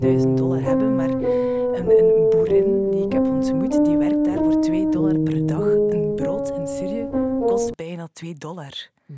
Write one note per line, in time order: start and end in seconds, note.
0.00 0.62 C3
0.64 1.22 C4
1.22 1.84 B3
1.85 2.47 A3
2.48 3.10 G3
3.11 3.70 C4
3.70 4.32 D4
4.35 4.95 D#4
4.95 5.57 D#3
5.57 6.19 G#3
6.19 7.12 C#4
7.12 7.40 C4
7.40 7.71 A#3